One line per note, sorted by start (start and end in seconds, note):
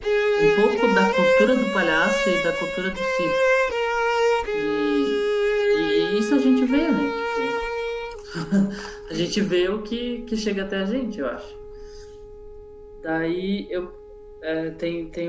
0.03 0.76 G#4
0.76 1.12 A#4
1.12 1.46 C5
1.46 2.94 C#5
2.95 3.69 C5
3.70 4.44 A#4
4.45 6.67 G#4
6.68 8.14 A#4
8.14 15.18 G#4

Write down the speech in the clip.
um pouco da cultura do palhaço e da cultura do circo. E, e isso a gente vê, né? Tipo, a gente vê o que, que chega até a gente, eu acho. Daí eu é, tem, tem